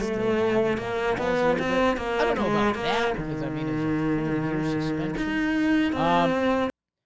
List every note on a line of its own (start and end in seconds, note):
0.00 0.77 A3
0.77 1.17 A#3
1.17 1.57 B3
1.58 1.97 C4
1.97 2.36 A#3
2.37 2.74 G#3
2.74 3.14 A#3
3.17 5.15 D#3
5.16 5.92 D#4
5.92 6.70 C4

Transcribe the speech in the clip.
still have him by the balls a little bit. I don't know about that because I mean, it's a full year suspension, um,